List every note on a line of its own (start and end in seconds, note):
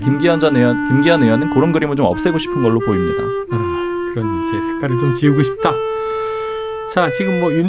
0.00 2.09 D4
2.09 2.42 D#4
2.42 2.77 F4
2.77 3.46 G4
3.47 4.16 F4
4.18 4.85 E4
4.85 5.20 F4
5.21 5.56 G4
5.56 6.95 A4
6.96 7.63 B4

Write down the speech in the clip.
김기현 전 의원, 김기현 의원은 그런 그림을 좀 없애고 싶은 걸로 보입니다. 아, 그런 이제 색깔을 좀 지우고 싶다. 자, 지금 뭐윤